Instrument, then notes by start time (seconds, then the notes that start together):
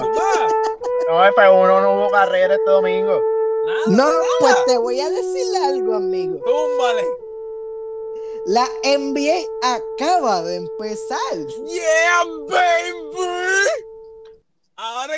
horn
0.00 A4
0.80 B4
2.41 A4
4.01 B4
4.82 F#4
6.40 B4
7.19 A4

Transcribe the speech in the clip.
zumba. No, F1 no hubo carrera este domingo. Nada, No, nada. pues te voy a decir algo, amigo. Zúmbale. La NBA acaba de empezar. Yeah, baby. Ahora